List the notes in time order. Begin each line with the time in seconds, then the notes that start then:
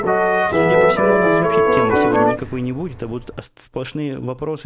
0.00 F#3 F#4 A4 D#5
0.50 E3 B3 G#4 E5
0.73 F#3 A4
0.95 G#3 E4 B4 D5
1.21 E3 G#4
1.42 A3 A4 C#5
1.66 B3
1.89 D4 F#4 B4
2.11 B3 D4 C#5
2.25 D5